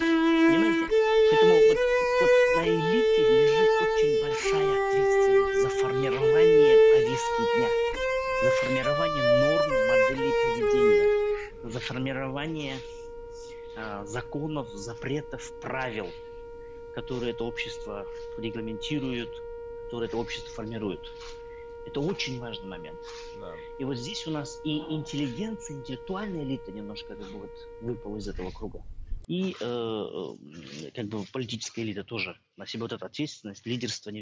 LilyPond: \new Staff \with { instrumentName = "violin" } { \time 4/4 \tempo 4 = 68 e'4 a'4 b'4 a'4~ | a'4 g'2 a'4 | ais'4 c''4 d''4 c''8 ais'8 | gis'4 ais'2.~ |
ais'1~ | ais'1~ | ais'1~ | ais'1 | }